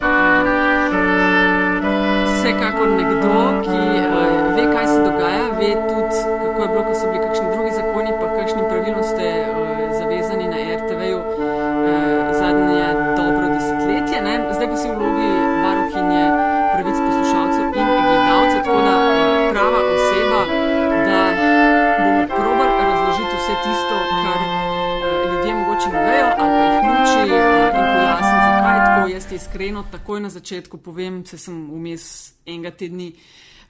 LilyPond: <<
  \new Staff \with { instrumentName = "flute" } { \time 4/4 \tempo 4 = 66 d''2 e''2 | fis''2 e''2~ | e''1~ | e''8 fis''2.~ fis''8~ |
fis''8 a''4 fis''8 g''8 a''4 g''8~ | g''8 fis''8 e''8 d''4 e''4 f''8~ | f''8 g''4 a''2 c''8 | a''8 f''8 g''4 f''4 g''4 | }
  \new Staff \with { instrumentName = "oboe" } { \time 4/4 fis'8 g'8 a'4 b'4 a'4~ | a'1~ | a'1~ | a'1~ |
a'2.~ a'8 b'8~ | b'8 cis''4 b'4. a'4~ | a'8 c''2.~ c''8~ | c''8 a'8 ais'8 c''8 d''8 c''8 d''8 f'8 | }
  \new Staff \with { instrumentName = "clarinet" } { \time 4/4 d'2. cis'4 | d'2 cis'2~ | cis'1~ | cis'8 d'2.~ d'8~ |
d'8 e'4 d'4 e'4 d'8~ | d'8 cis'4 fis'4 e'4 d'8~ | d'8 g'4 f'2~ f'8~ | f'4. dis'8 d'8 c'8 ais4 | }
  \new Staff \with { instrumentName = "bassoon" } { \time 4/4 b4 fis4 g4 a8 g8 | fis8 e8 d4 a2~ | a1~ | a8 d2. d'8~ |
d'8 cis'4 d'4 cis'4 b8~ | b8 ais4 b4 cis'4 d'8~ | d'8 e'4 f'4 f4 f'8~ | f'8 dis'8 d'8 c'8 ais8 gis8 g4 | }
>>